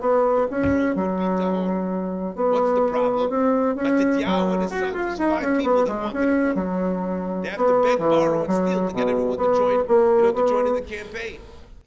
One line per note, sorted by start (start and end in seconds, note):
0.00 0.47 B3
0.50 0.95 C#4
0.95 2.35 F#3
2.35 3.29 B3
3.29 3.75 C4
3.75 4.22 C#4
4.25 4.69 F#3
4.69 4.93 F#4
4.93 5.16 F4
5.18 5.41 D#4
5.41 5.63 C#4
5.63 5.86 B3
5.87 6.10 G#3
6.13 6.55 C#4
6.55 7.49 F#3
7.56 7.98 B3
7.98 8.45 E3
8.47 8.92 F#3
8.92 9.36 B2
9.36 9.83 B3
9.87 10.33 A#3
10.33 10.80 B3